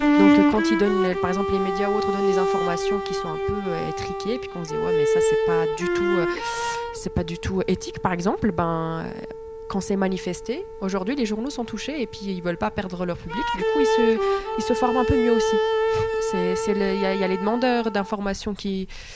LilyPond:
\new Staff \with { instrumentName = "violin" } { \time 4/4 \tempo 4 = 106 d'4 e'8 fis'8 g'2~ | g'1~ | g'16 a'2 f'4 ais'8.~ | ais'16 a'2.~ a'8.~ |
a'1~ | a'2.~ a'8 ais'8 | a'4 g'8 a'2~ a'8~ | a'1 | }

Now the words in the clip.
Donc quand ils donnent, par exemple les médias ou autres donnent des informations qui sont un peu euh, étriquées, puis qu'on se dit ouais mais ça c'est pas du tout, euh, c'est pas du tout éthique par exemple, ben quand c'est manifesté, aujourd'hui les journaux sont touchés et puis ils veulent pas perdre leur public, du coup ils se, ils se forment un peu mieux aussi. Il y, a les demandeurs d'informations qui,